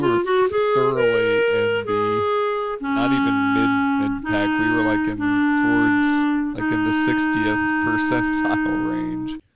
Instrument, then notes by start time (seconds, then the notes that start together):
clarinet
0.00 F4
0.24 F#4
0.49 G#4
0.94 A#4
1.85 G#4
2.80 C#4
4.22 D#4
5.16 D4
6.56 D#4